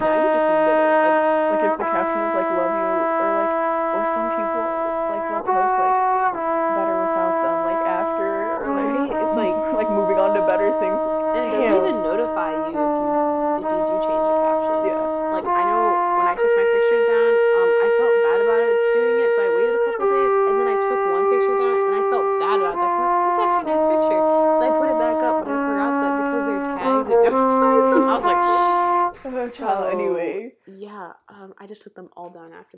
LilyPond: \new Staff \with { instrumentName = "trombone" } { \time 4/4 \tempo 4 = 66 dis'2 e'2~ | e'2 fis'4 e'4~ | e'4. cis'8 dis'2~ | dis'2 d'4 dis'4~ |
dis'4 f'4 ais'2~ | ais'2 g'2~ | g'4 f'4 dis'2 | cis'4. c'16 ais16 c'4 f'4 | }